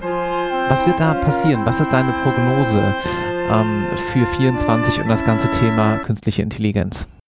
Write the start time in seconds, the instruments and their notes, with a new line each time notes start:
0.00 bassoon F3, clarinet F4, oboe C5, flute G#5
0.49 bassoon C4, flute G5
0.74 clarinet E4
1.00 bassoon C#4, clarinet F4, flute F5
1.26 oboe A#4
1.49 bassoon C4, clarinet E4, oboe C5, flute G5
3.02 bassoon F3, clarinet F4, flute A5
4.04 bassoon F4
4.52 bassoon D4, oboe D5
5.03 bassoon C#4, clarinet E4, oboe E5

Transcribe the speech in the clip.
was wird da passieren? Was ist deine Prognose ähm, für 24 und das ganze Thema künstliche Intelligenz?